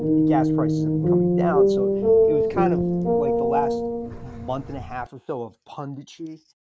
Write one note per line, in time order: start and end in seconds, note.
0.00 1.02 D#3
1.03 1.52 F3
1.52 2.02 G3
2.02 2.53 A3
2.56 3.05 F3
3.05 4.06 A#3